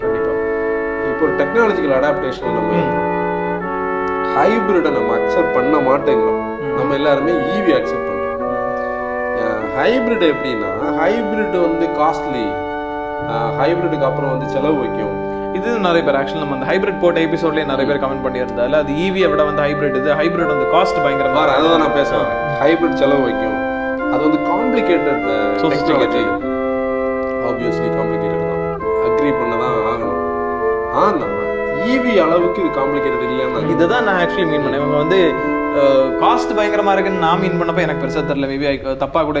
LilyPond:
<<
  \new Staff \with { instrumentName = "trumpet" } { \time 4/4 \tempo 4 = 50 a'2 b'4 a'4 | b'4 cis''2 d''4 | e''4 fis''2. | g''1 |
d''4 f''4 g''2 | f''2 e''2 | c''4 d''4 e''4 c''4 | d''4 c''4 b'2 | }
  \new Staff \with { instrumentName = "horn" } { \time 4/4 e'4 fis'4 gis'4 fis'4 | e'4. a'8 cis''4. b'8 | a'1 | ais'1~ |
ais'4 c''4 d''4 c''4~ | c''4 b'4 c''4 b'4 | a'4 gis'8 a'8 b'4 a'4~ | a'8 gis'8 a'4 gis'2 | }
  \new Staff \with { instrumentName = "trombone" } { \time 4/4 cis'2 d'4 cis'4 | b4 a8 cis'8 fis'8 g'8 fis'4 | e'4 d'2.~ | d'1 |
g'4 f'2 e'4 | f'8 a'8 g'8 f'8 g'4 gis'4 | e'4 f'4 e'2 | d'4 e'2. | }
  \new Staff \with { instrumentName = "tuba" } { \time 4/4 a4 fis4 f4 fis4 | gis4 a4 ais4 b4 | cis'4 d'2 d4 | g1~ |
g4 a4 ais4 c'4 | d'2 c'4 e4 | a4 b8 a8 gis4 a4 | b4 c'8 d'8 e'4 e4 | }
>>